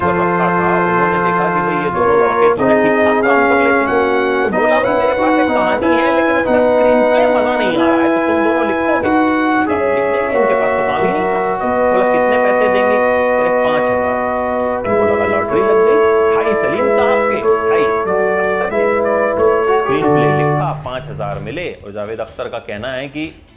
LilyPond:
<<
  \new Staff \with { instrumentName = "trumpet" } { \time 4/4 \tempo 4 = 93 c''2. cis''4 | dis''4 f''4 fis''4 dis''8 fis''8~ | fis''4 gis''4 fis''2 | gis''2 fis''4 e''4~ |
e''2 dis''2~ | dis''2. e''4 | cis''4. d''8 e''4 cis''4 | d''4 e''8 d''8 cis''4 d''4 | }
  \new Staff \with { instrumentName = "horn" } { \time 4/4 a'2. ais'4 | gis'2 fis'4 b'4~ | b'1~ | b'2. cis''4~ |
cis''4 ais'4 b'2~ | b'1 | a'2 b'4 a'4~ | a'4 b'4. a'4. | }
  \new Staff \with { instrumentName = "trombone" } { \time 4/4 f'1 | dis'4 cis'2 dis'8 e'8 | fis'8 dis'8 e'4 dis'2 | e'2 fis'4 gis'4 |
fis'1~ | fis'2. e'4~ | e'1 | fis'4 e'4. fis'16 g'16 fis'4 | }
  \new Staff \with { instrumentName = "tuba" } { \time 4/4 f2. ais4 | c'4 cis'4 ais4 b8 cis'8 | dis'8 b8 e'4 b2 | e'2 dis'4 cis'4 |
ais4 fis4 b2~ | b2. gis4 | a2 gis4 a4 | fis4 gis4 a4 d4 | }
>>